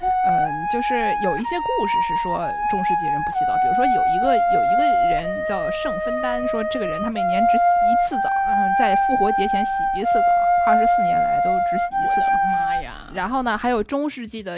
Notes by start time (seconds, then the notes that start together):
0.00 F#5
0.45 G#5
1.43 A#5
2.40 G#5
3.32 F#5
4.26 F5
5.21 D#5
7.14 F5
8.10 G5
10.00 F5
11.89 G5